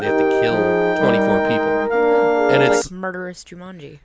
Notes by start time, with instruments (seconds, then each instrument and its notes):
0.00 bassoon D#3, horn D#4 G4, clarinet G5
0.49 bassoon F3, horn G#4
0.95 bassoon G3, horn A#4
1.42 bassoon G#3
1.89 bassoon A#3, horn D4, clarinet F5
2.36 horn G#4